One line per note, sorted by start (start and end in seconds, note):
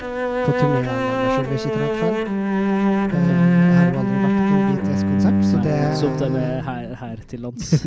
0.00 0.83 B3
0.85 1.45 C4
1.45 2.26 A3
2.26 3.09 G3
3.10 3.94 F3
3.94 4.77 G3
4.80 5.64 G2
5.64 6.47 C3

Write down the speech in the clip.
på turneene deres, om jeg ikke tar helt feil. Okay. Ok. jeg har jo aldri vært på en BTS-konsert, så Nei, det er ikke så ofte med her, her til lands.